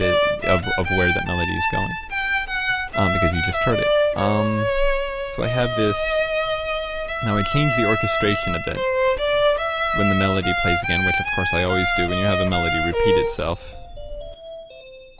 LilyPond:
\new Staff \with { instrumentName = "violin" } { \time 4/4 \tempo 4 = 144 d''4 e''8 fis''8 g''4 a''4~ | a''4 g''4 fis''4 e''4 | fis''8 e''8 d''4 cis''2~ | cis''4 dis''2.~ |
dis''4 e''2.~ | e''4 c''4 d''4 e''4~ | e''4 f''4 g''4 gis''4 | f''4 dis''4 f''4 ais'4 | }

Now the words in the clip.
it of of where that melody is going, um, because you just heard it. Um, so I have this. Now I change the orchestration a bit when the melody plays again, which of course I always do when you have a melody repeat itself.